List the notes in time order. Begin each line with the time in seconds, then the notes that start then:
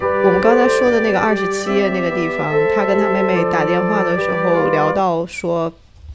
0.00 G3 G4 B4 D5
0.41 A3 C5
0.83 B3 D5
1.24 G3
1.66 C4 E5
2.08 B3
2.49 A3 A4 C5
2.91 G3
3.32 F3 D5
4.15 G3 G4 B4
4.54 F4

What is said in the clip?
我们刚才说的那个二十七页那个地方，他跟他妹妹打电话的时候聊到说，